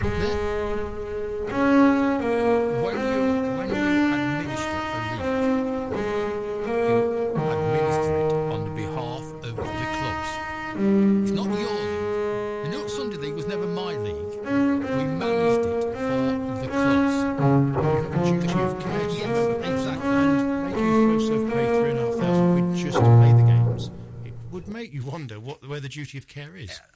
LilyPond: \new Staff \with { instrumentName = "double bass" } { \time 4/4 \tempo 4 = 81 gis2 cis'4 ais4 | c'4 d'4 dis'4 c'4 | gis4 ais4 dis2~ | dis4 dis'4. g4 gis8~ |
gis2.~ gis8 cis'8 | c'8 ais4 c'4 cis'4 cis8 | dis8 f8 fis8 gis8 ais8 c'8 cis'4 | a4 ais4 f4 ais,4 | }